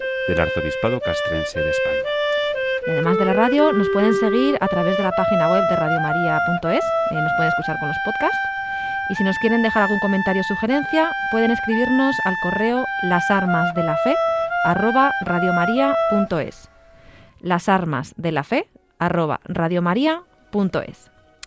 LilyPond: \new Staff \with { instrumentName = "clarinet" } { \time 4/4 \tempo 4 = 118 c''2 d''4 c''4 | d''4 c''8 b'8 a'8 b'8 g'4~ | g'4 d''4 e''4. f''16 g''16 | f''4 e''4 f''4 g''4~ |
g''2 a''2~ | a''4 g''2 a''4~ | a''4 g''4. f''8 e''4~ | e''8 f''8 g''4 f''4 e''4 | }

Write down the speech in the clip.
del arzobispado castrense de España. Y además de la radio, nos pueden seguir a través de la página web de radiomaria.es, eh, nos pueden escuchar con los podcasts. Y si nos quieren dejar algún comentario o sugerencia, pueden escribirnos al correo lasarmasdelafe arroba radiomaria.es. Las armas de la fe arroba radiomaria.es.